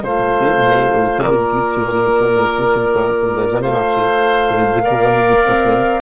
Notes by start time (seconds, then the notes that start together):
0.00 A3 F4 C5 F5
1.22 A#3 A#4 D5
3.61 A3 C5 F5
4.80 A#3 A#4 D5
5.44 C4